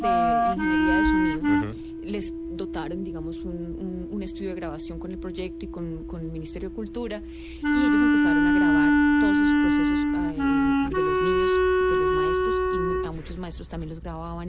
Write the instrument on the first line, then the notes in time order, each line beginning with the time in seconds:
clarinet
0.00 A#3
0.56 D#4
1.40 D4
1.62 E4
7.61 D4
10.34 C#4
10.91 F#4